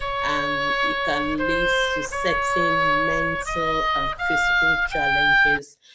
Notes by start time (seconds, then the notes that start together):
0.00 C#5
1.38 C5
2.11 C#5
3.45 D#5
4.18 F5
4.90 G5